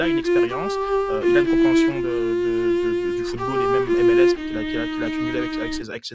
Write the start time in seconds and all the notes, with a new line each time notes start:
0.00 E4
0.24 F4
0.49 G4
1.21 F4
1.45 E4
1.92 F4
3.38 G4
3.87 F4
4.36 D#4